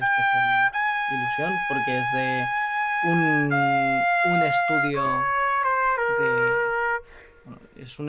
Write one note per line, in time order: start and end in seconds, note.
0.00 0.71 G5
0.73 3.50 G#5
3.50 4.91 F5
4.94 5.64 C#5
5.64 5.97 C5
5.97 7.03 A#4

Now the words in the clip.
especial ilusión porque es de un, un estudio de... Bueno, es un